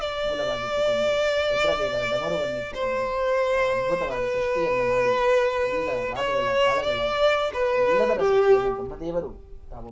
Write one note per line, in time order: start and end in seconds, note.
0.00 2.73 D5
2.74 4.10 C5
4.10 6.15 B4
6.15 6.82 C#5
6.82 7.51 D5
7.53 8.17 B4
8.17 8.85 G4